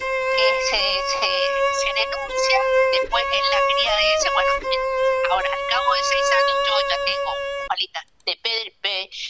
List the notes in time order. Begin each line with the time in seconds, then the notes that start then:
0.00 C5
0.77 C#5
2.28 C5
3.11 C#5
3.85 D#5
4.22 C#5
4.62 C5
5.39 C#5